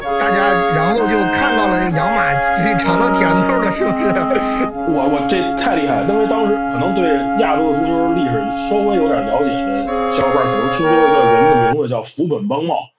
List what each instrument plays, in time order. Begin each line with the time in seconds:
0.00 bassoon C#3, clarinet G#4, oboe C#5, flute F5
0.95 bassoon G#3, clarinet D#4, oboe C5, flute F#5
1.89 bassoon C#4, clarinet C#4, oboe G#4, flute F5
2.83 bassoon F#3, oboe A#4, flute D#5
3.77 bassoon G#3, clarinet C4, oboe G#4
4.70 bassoon C#3, clarinet C#4, flute F5
8.92 bassoon C#4
9.85 bassoon C4, clarinet G#4, oboe C#5
10.81 bassoon A#3, clarinet A#4, flute G5